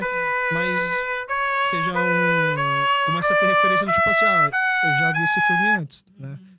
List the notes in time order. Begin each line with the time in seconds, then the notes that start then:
0.00 B4
1.28 C#5
1.94 B4
2.56 C#5
3.21 D5
3.87 E5
4.52 F#5
5.13 G#5